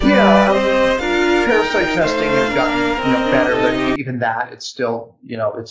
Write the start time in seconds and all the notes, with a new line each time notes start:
0.00 G3 G4 B4 D5
0.47 C4 C5 D#5
0.98 D4 F4 A#4 F5
1.49 D#4 G5
2.01 A3 C5 F5
2.48 A#3 D4 A#4
2.97 C4 D#5
3.25 D4
3.48 C3 D#4 A4
3.76 G4